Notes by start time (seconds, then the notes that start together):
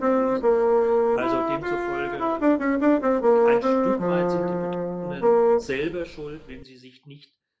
0.00 C4
0.41 A#3
1.19 E4
1.61 F4
2.19 E4
2.40 D4
2.59 C#4
2.80 D4
3.01 C4
3.21 A#3
3.61 C4
3.98 F3
5.20 A#3